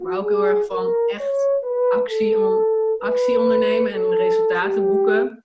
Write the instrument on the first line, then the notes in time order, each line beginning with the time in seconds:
horn
0.00 F#4
0.21 G#4
0.70 A#4
1.17 C#5
1.63 B4
2.08 A4
3.00 B4
3.91 A4
4.60 G4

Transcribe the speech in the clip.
Maar ook heel erg van echt actie, on, actie ondernemen en resultaten boeken.